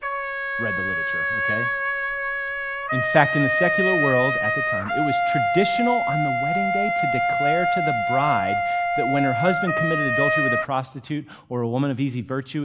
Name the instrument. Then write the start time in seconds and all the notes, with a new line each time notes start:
trumpet
0.01 C#5
2.88 D#5
4.87 F5
9.66 D#5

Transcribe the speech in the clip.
read the literature, okay? In fact, in the secular world at the time, it was traditional on the wedding day to declare to the bride that when her husband committed adultery with a prostitute or a woman of easy virtue,